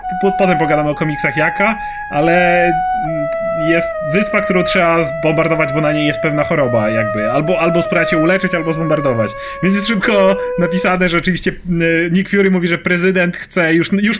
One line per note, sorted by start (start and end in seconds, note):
0.00 0.87 F#5
0.91 2.19 G#5
2.19 3.06 F#5
3.06 3.92 E5
3.92 4.79 D#5
4.80 6.54 E5
6.54 7.41 D#5
7.42 7.83 E5
7.83 8.27 D#5
8.27 10.01 C#5
10.03 10.90 B4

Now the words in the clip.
po, potem pogadamy o komiksach jaka, ale mm, jest wyspa, którą trzeba zbombardować, bo na niej jest pewna choroba jakby, albo, albo spróbować uleczyć, albo zbombardować. Więc jest szybko napisane, że oczywiście y, Nick Fury mówi, że prezydent chce już, już